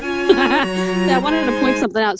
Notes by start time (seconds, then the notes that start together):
0.00 C#4 F4 C#5 G#5
0.61 F#3 F#4 A#5
0.92 F4
1.21 G#3 D#4 C5 G#5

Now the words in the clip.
I wanted to point something out.